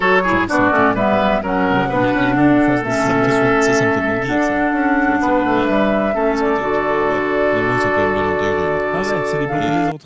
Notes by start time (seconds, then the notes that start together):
0.00 F#3 F#4 A4 C#5
0.23 E4 G#4
0.48 B3 D4 F#4 D5
0.71 A3 C#4
0.94 G3 B3 B4 E5
1.42 F#3 C#4 A#4 F#5
1.88 B3 D4 B4
2.14 C#4
2.35 D4 A4
2.81 A3 C#4 E5
4.25 D4 F#5
4.72 C#4
5.20 B3 B4
5.45 A3
5.64 G3 E5
6.13 A3 C#4 A4
6.40 D5
6.60 D3 F#4
9.47 D4 F5